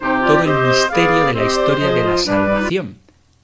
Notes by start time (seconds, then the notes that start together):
0.00 C3 D#4 G4 C5
0.20 F4 D5
0.43 C4 G4 C5 D#5
0.88 B3 G#4 D5 F5
1.33 C4 G4 C5 D#5
1.54 D5
1.78 F3 G#4 D#5
2.03 F4
2.24 G3 D4 B4 D5
2.52 D#4
2.62 F4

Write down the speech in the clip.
todo el misterio de la historia de la salvación,